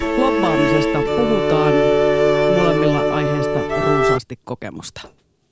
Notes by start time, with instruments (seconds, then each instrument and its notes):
0.00 cello A3, viola E4, violin A4 C#5
1.05 cello D3, viola F#4, violin D5
3.69 viola G4, violin E5